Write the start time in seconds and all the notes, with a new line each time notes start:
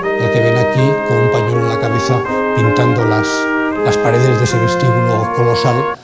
0.00 G3 D#4 A#4 D#5
0.77 G#3 G#4 C5
1.51 A#3 C#4 C#5
1.90 G4
2.24 C4 D#4 G#4 C5
2.62 D4 F4
2.98 D#4 G4 A#4
3.71 G#3 G#4 C5
4.49 F3 F4 C5
5.20 A#3 A#4 C#5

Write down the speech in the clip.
al que ven aquí con un pañuelo en la cabeza pintando las, las paredes de ese vestíbulo colosal